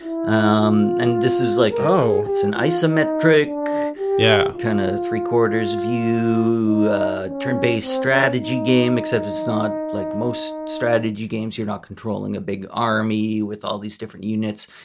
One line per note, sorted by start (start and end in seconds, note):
0.00 0.57 E4
0.57 1.70 F4
1.70 1.98 A#4
1.99 2.24 G#4
2.24 2.52 G4
2.55 2.83 F4
2.83 3.39 D#4
3.40 3.96 D4
3.96 4.52 G4
4.54 6.64 F4
6.64 7.21 D#4
7.23 7.80 C#4
7.81 8.07 C4
8.07 8.33 C#4
8.33 11.16 D#4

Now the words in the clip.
Um, and this is like, Oh, it's an isometric yeah. kind of three quarters view, uh, turn based strategy game, except it's not like most strategy games. You're not controlling a big army with all these different units.